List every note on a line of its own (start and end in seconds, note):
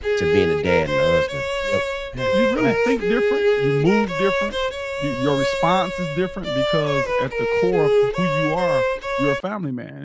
0.02 0.63 G#4
0.63 0.85 A#4
0.86 1.28 C5
1.28 2.13 C#5
2.17 2.55 C5
2.55 2.98 A#4
3.00 3.85 G#4
3.85 4.06 A#4
4.07 4.50 C#5
4.51 4.70 C5
4.70 6.42 C#5
6.44 6.86 D5
6.86 7.06 C#5
7.06 7.27 B4
7.30 7.72 A#4
7.72 8.13 G#4
8.13 8.56 C#5
8.56 8.98 C5
9.02 9.40 C#5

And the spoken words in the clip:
to being a dad and a husband. Yep. Man, you really facts. think different. You move different. You your response is different because at the core of who you are, you're a family man.